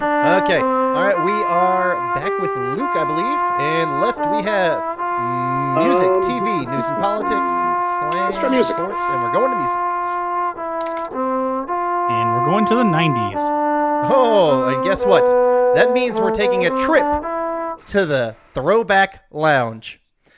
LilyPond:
\new Staff \with { instrumentName = "trombone" } { \time 4/4 \tempo 4 = 108 d'4 c'4 f'2 | g'4 f'2~ f'8 d'8 | e'4 f'2. | e'4 f'2 e'4 |
f'2. e'4 | c'4 f'2. | d'2 c'4 b4~ | b4 a8 b8 c'8 d'8 e'4 | }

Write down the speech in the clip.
Okay. All right. We are back with Luke, I believe. And left we have music, Um, TV, news and politics, slang, let's try music. sports, and we're going to music. And we're going to the 90s. Oh, and guess what? That means we're taking a trip to the Throwback Lounge.